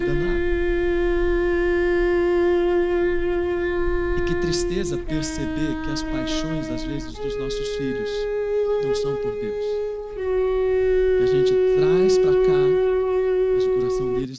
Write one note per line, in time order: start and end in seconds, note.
0.00 5.06 F4
5.06 7.09 D#4
7.14 10.16 G#4
10.16 14.23 F#4